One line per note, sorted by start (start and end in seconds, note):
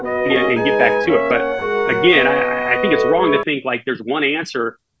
0.00 0.26 B3
0.00 0.29 B3
0.00 0.55 F#4
0.00 0.55 D#5
0.29 0.53 A#3
0.29 0.54 C#4
0.53 1.06 G#3
0.53 1.04 D#4
0.53 1.07 B4
0.53 1.08 G#5
1.04 1.59 A#3
1.04 1.56 C#4
1.04 1.59 C#5
1.04 1.31 E5
1.31 2.10 F#5
1.59 1.86 G#3
1.59 3.18 F#4
1.59 2.12 A#4
1.88 2.12 F#3
2.11 2.91 B3
2.11 3.43 B4
2.11 3.16 D#5
2.93 3.17 A3
3.17 3.43 G#3
3.17 3.43 E4
3.17 3.43 C#5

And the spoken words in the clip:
you, and get back to it. But again, I, I think it's wrong to think like there's one answer